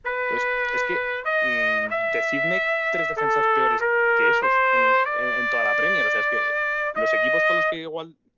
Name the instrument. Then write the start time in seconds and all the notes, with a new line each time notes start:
trumpet
0.04 B4
1.25 D#5
1.90 E5
3.17 A4
3.80 A#4
4.42 C5
5.05 D5
6.95 D#5